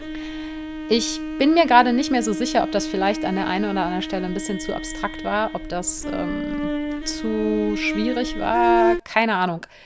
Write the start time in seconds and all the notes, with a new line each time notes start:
0.00 D#4
6.03 D4
7.01 D#4
8.53 F4